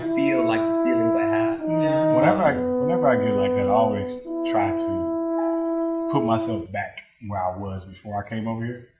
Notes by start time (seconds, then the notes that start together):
0.00 E4
1.58 D#4
2.44 B3
4.25 E4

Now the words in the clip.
come feel like the feelings I have. Yeah. Whenever I whenever I get like that, I always try to put myself back where I was before I came over here.